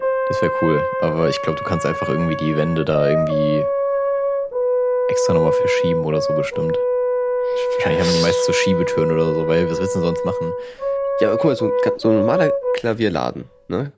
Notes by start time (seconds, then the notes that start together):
0.00 C5
1.18 C#5
2.89 D#5
3.29 C#5
4.51 B4
6.09 C#5
6.51 B4
10.78 C#5
11.58 B4
12.01 C#5
12.61 B4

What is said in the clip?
Das wäre cool. Aber ich glaube, du kannst einfach irgendwie die Wände da irgendwie extra nochmal verschieben oder so bestimmt. Wahrscheinlich haben die meist so Schiebetüren oder so, weil was willst du denn sonst machen? Ja, aber guck mal, so ein, so ein normaler Klavierladen, ne?